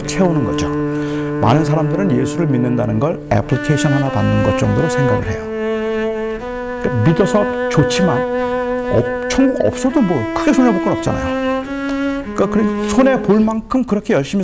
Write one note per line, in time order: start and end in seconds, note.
0.00 3.49 D3
3.49 4.06 D4
4.06 4.64 C4
4.64 5.22 B3
5.23 6.39 A3
6.39 9.89 B3
9.90 11.06 E4
11.06 11.64 C4
11.65 12.23 C#4
12.24 13.41 G#3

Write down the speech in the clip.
채우는 거죠. 많은 사람들은 예수를 믿는다는 걸 애플리케이션 하나 받는 것 정도로 생각을 해요. 그러니까 믿어서 좋지만 천국 없어도 뭐 크게 손해 볼건 없잖아요. 그러니까 손해 볼 만큼 그렇게 열심히